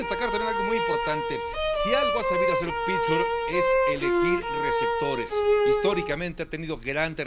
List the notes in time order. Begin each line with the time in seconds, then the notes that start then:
0.00 A#4
1.53 D#5
1.75 D5
2.20 C5
2.67 A#4
3.51 C5
4.01 F4
4.41 A#4
5.28 G#4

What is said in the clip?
destacar también algo muy importante. Si algo ha sabido hacer Pittsburgh es elegir receptores. Históricamente ha tenido grandes